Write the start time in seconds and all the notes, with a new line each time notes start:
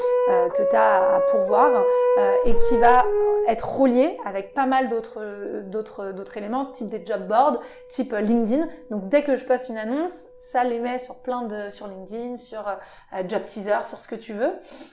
0.00 B4
0.50 C#5
1.48 B4
2.50 A#4
3.00 G#4
3.50 B4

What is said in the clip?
euh, à pourvoir euh, et qui va être relié avec pas mal d'autres éléments type des job boards type LinkedIn. Donc dès que je poste une annonce ça les met sur plein de sur LinkedIn sur job teaser sur ce que tu veux.